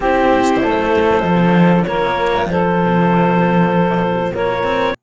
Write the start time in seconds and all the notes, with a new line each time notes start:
0.00 C4 E4 G4 C5
0.62 A3 A4
1.22 F3 F4
1.84 A#3 A#4 C#5
2.45 F3 A4 C5
4.32 A#3 A#4 C#5
4.63 C4